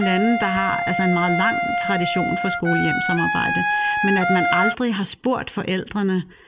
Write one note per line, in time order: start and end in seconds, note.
0.00 2.63 F5
2.64 3.17 F#5
3.17 4.21 G#5
4.21 4.73 F5